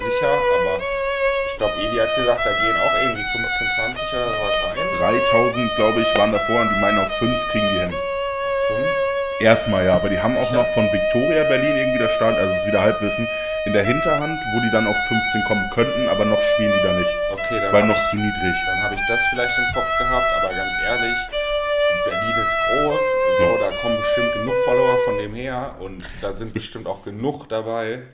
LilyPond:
\new Staff \with { instrumentName = "violin" } { \time 4/4 \tempo 4 = 76 b'4 cis''4 dis''4 e''4 | fis''4 dis''4 cis''4 dis''4 | e''4 dis''4 cis''2 | dis''1~ |
dis''4. e''8 fis''2 | d''2 e''4 fis''4 | g''8 fis''8 e''4 fis''4 d''4 | e''4 c''4 d''4 b'4 | }